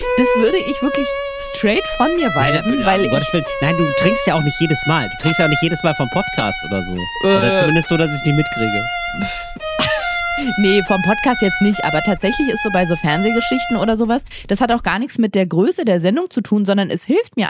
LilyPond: \new Staff \with { instrumentName = "violin" } { \time 4/4 \tempo 4 = 138 b'4 cis''2. | dis''4 e''4 dis''2 | cis''2 fis''2 | f''4 fis''2. |
ais''4 gis''4 fis''8 f''4.~ | f''2 dis''4 f''4 | fis''4 gis''4 fis''4 f''4 | gis''2 f''2 | }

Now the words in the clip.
Das würde ich wirklich straight von mir Nein, weisen, um weil ich, Willen. Nein, du trinkst ja auch nicht jedes Mal. Du trinkst ja auch nicht jedes Mal vom Podcast oder so. Oder Äh. zumindest so, dass ich nicht mitkriege. Nee, vom Podcast jetzt nicht, aber tatsächlich ist so bei so Fernsehgeschichten oder sowas, das hat auch gar nichts mit der Größe der Sendung zu tun, sondern es hilft mir